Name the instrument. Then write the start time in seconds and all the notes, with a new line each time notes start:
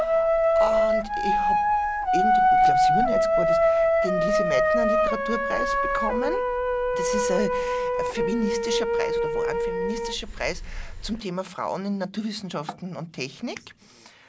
flute
0.00 E5
1.03 G#5
2.04 F#5
3.05 E5
4.06 D#5
5.08 C#5
6.09 B4
8.14 A#4